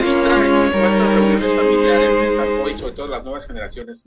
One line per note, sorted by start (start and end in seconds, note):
0.00 0.35 A#3
0.00 0.73 C#4
0.00 0.69 F4
0.00 1.39 C#5
0.35 0.69 G#3
0.72 1.41 G3
0.72 2.81 D#4
0.72 1.40 A#4
1.39 2.78 G#3
1.39 2.78 G#4
1.39 2.77 C5